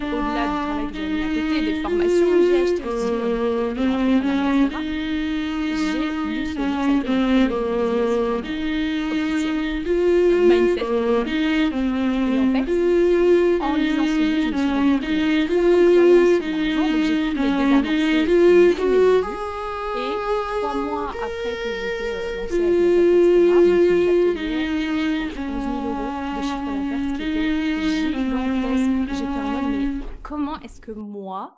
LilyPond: \new Staff \with { instrumentName = "viola" } { \time 4/4 \tempo 4 = 64 d'4 dis'4 f'4 ais4 | c'8 cis'8 dis'2 cis'8 c'8 | ais4 dis'4. f'4 ais8 | dis'8 c'4 f'4 dis'4 cis'8 |
dis'8 f'4 dis'4 cis'8 dis'8 f'8 | fis'8 gis'2 ais'4. | f'2 dis'4 cis'4~ | cis'4 dis'4 c'4 cis'4 | }